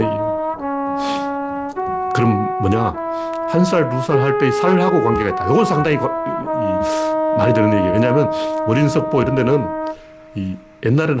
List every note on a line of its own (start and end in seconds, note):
0.00 0.58 D#4
0.58 1.75 C#4
1.75 2.93 F#4
2.93 4.10 E4
4.10 5.27 G#4
5.29 5.88 F#4
5.88 6.44 E4
6.44 9.97 D#4